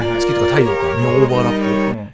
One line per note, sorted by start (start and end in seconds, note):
0.00 0.98 A#3
0.00 0.65 F4
0.00 1.31 A#4
0.00 0.64 D5
0.64 0.97 G4
0.64 1.29 C#5
0.98 1.31 G#3
0.98 1.29 G#4
1.29 1.94 G3
1.29 1.94 D#4
1.29 1.94 A#4
1.29 1.61 D#5
1.61 1.93 C#5